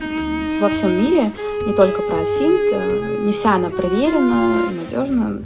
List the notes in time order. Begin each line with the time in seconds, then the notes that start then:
0.00 D#4
1.36 G#4
3.70 F#4
4.05 F4